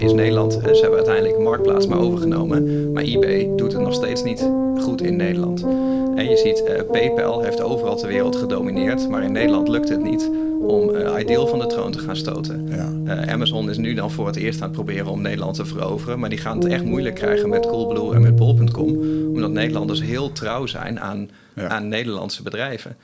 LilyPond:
\new Staff \with { instrumentName = "tuba" } { \time 4/4 \tempo 4 = 96 a,4 a4. g8 f8 e8 | d4 g4 b4 c'4 | f4 c'4 a4 ais4~ | ais4 b4 c'4 d'4 |
dis'4 gis4 ais4 dis4~ | dis1~ | dis2~ dis8 f8 fis8 gis8 | ais4 ais,4 dis2 | }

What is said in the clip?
is Nederland. Ze hebben uiteindelijk Marktplaats maar overgenomen. Maar eBay doet het nog steeds niet goed in Nederland. je ziet, uh, PayPal heeft overal ter wereld gedomineerd, maar in Nederland lukt het niet om uh, Ideal van de troon te gaan stoten. Ja. Uh, Amazon is nu dan voor het eerst aan het proberen om Nederland te veroveren. Maar die gaan het echt moeilijk krijgen met Coolblue en met Bol.com. Omdat Nederlanders heel trouw zijn aan, aan Nederlandse bedrijven.